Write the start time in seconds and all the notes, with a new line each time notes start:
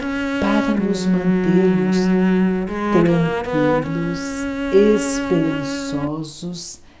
0.00 C#4
0.78 F#3
2.68 G#3
3.07 A#3
3.45 B3
3.83 C#4